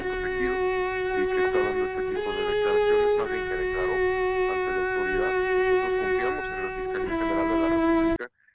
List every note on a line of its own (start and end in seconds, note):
0.00 2.15 F#4
2.15 3.24 G#4
3.24 7.06 F#4
7.08 8.16 E4